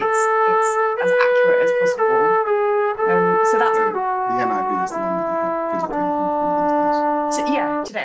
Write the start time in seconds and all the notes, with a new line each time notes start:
0.00 A4
0.97 B4
1.97 A4
2.46 G#4
2.97 A4
3.93 F#4
4.90 E4
5.90 D4